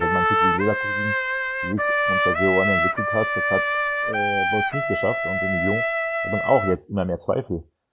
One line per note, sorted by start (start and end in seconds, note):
0.00 0.59 A4
0.59 1.76 C5
1.77 2.34 D5
2.34 2.93 E5
2.96 4.13 D5
4.13 4.72 G5
4.72 6.75 E5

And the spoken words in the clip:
Wenn man sieht, wie Leverkusen sich unter Seoane entwickelt hat, das hat äh, Boss nicht geschafft und in Lyon hat man auch jetzt immer mehr Zweifel.